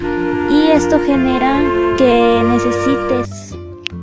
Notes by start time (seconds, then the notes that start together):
0.00 A#3 D4 F4 A#4
1.07 A3 F4 C5
2.15 A#3 A#4 D5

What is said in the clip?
Y esto genera que necesites